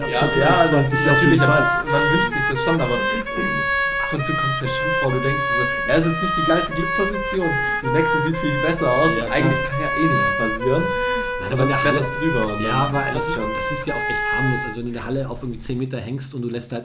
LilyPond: \new Staff \with { instrumentName = "oboe" } { \time 4/4 \tempo 4 = 130 ais'2 a'4 f'4 | ais'4 gis'8 ais'8 c''4 cis''4~ | cis''4 dis''4 c''4 cis''4~ | cis''4 dis''4. cis''4 c''8 |
gis'4 ais'4 c''4 cis''4 | c''4 cis''2 b'4~ | b'4 cis''4 b'4 dis''4 | gis'8 ais'8 c''4 gis'2 | }